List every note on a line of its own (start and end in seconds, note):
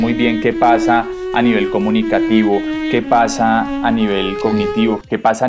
0.00 0.49 D#4
0.53 1.02 E4
1.02 2.01 F#4
2.01 2.50 E4
2.50 3.00 D#4
3.01 3.99 C#4
3.99 4.99 G#4